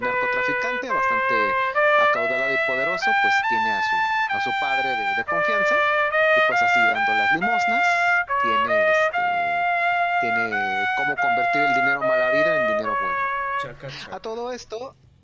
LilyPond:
\new Staff \with { instrumentName = "trumpet" } { \time 4/4 \tempo 4 = 140 b'2 c''2 | d''4 e''2 g''4 | a''2 g''2~ | g''16 d''2 dis''4 f''8.~ |
f''16 g''4 f''2 cis''8.~ | cis''16 dis''4 f''2~ f''8.~ | f''8 fis''4. f''2 | dis''2 cis''2 | }